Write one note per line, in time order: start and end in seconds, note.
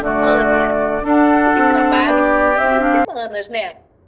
0.00 1.02 D3
0.00 1.01 A3
0.00 1.03 F#4
0.00 1.06 D5
1.01 2.54 D4
1.01 1.55 D4
1.01 2.05 A4
1.01 2.06 F#5
1.55 2.05 C4
2.05 2.56 B3
2.05 3.05 G4
2.05 2.57 D5
2.56 2.79 C4
2.56 3.05 C4
2.56 2.82 E5
2.79 3.05 D4
2.79 3.05 F5